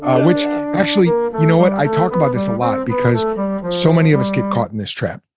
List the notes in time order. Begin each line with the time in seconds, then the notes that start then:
0.00 D4
1.05 A#3
1.32 A3
1.57 G3
1.82 A3
2.09 B3
2.33 G3
2.60 C4
2.88 B3
3.12 A3
3.36 G3
3.61 F3
4.11 G3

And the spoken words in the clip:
Uh, yeah, which yeah. actually, you know what? I talk about this a lot because so many of us get caught in this trap.